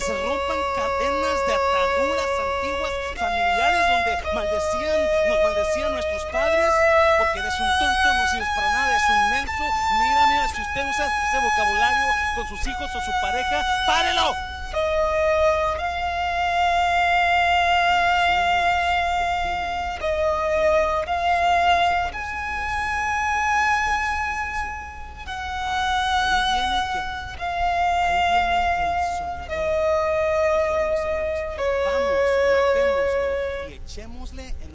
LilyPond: \new Staff \with { instrumentName = "violin" } { \time 4/4 \tempo 4 = 57 cis''2. f''4 | dis''2 e''4 fis''4 | gis''4 a''4 gis''2 | fis''2 dis''4 f''4~ |
f''2. dis''4 | f''4 gis''2. | fis''2 f''2 | dis''2 cis''2 | }